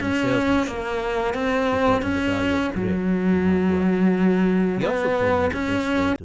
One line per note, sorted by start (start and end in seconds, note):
0.00 0.66 C#4
0.66 1.34 A#3
1.34 2.02 C4
2.02 2.71 C#4
2.74 4.81 F#3
4.81 5.50 B3
5.53 6.16 C#4